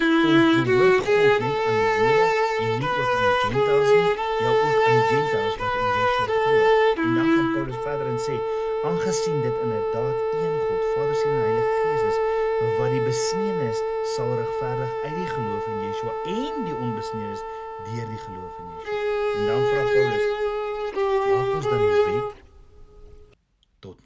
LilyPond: \new Staff \with { instrumentName = "violin" } { \time 4/4 \tempo 4 = 86 e'4 fis'8 gis'8 a'2 | b'4 gis'4 a'2 | b'4 a'4 e'4 a'4~ | a'1~ |
a'1~ | a'1~ | a'2. gis'4~ | gis'2 g'4 gis'4 | }